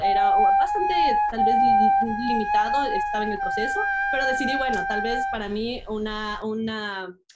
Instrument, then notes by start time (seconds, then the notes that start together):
flute
0.00 G5
0.64 G#5
1.36 G5
2.03 G#5
3.38 G5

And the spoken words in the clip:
era bastante, tal vez, limitado, estaba en el proceso, pero decidí, bueno, tal vez para mí una, una